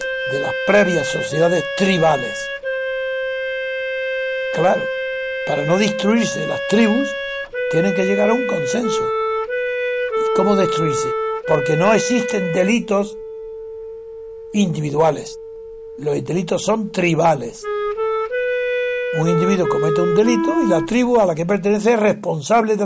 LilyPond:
\new Staff \with { instrumentName = "clarinet" } { \time 4/4 \tempo 4 = 92 c''2 cis''2 | c''1~ | c''4. cis''2 b'8~ | b'4. a'4 b'4 a'8~ |
a'4. b'2 a'8~ | a'1~ | a'2. gis'8 a'8 | b'4. a'8 gis'4 e'4 | }